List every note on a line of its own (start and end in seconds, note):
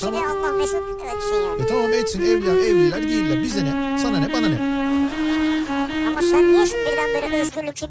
0.01 1.08 G4
1.08 1.60 G#4
1.60 2.13 A4
2.18 2.41 F4
2.41 2.65 F#4
2.65 2.92 F4
2.94 3.48 D#4
3.51 4.28 C#4
4.28 4.55 D#4
4.56 5.09 C#4
5.11 5.65 D#4
5.66 5.88 C#4
5.88 6.15 D#4
6.19 6.70 F4
6.70 7.23 A#4
7.24 7.49 D#4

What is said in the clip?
tamam. de Allah mesut etsin yani. E tamam etsin evlen evliler değiller bize ne? Sana ne bana ne? Ama sen niye şimdi birden böyle özgürlükçü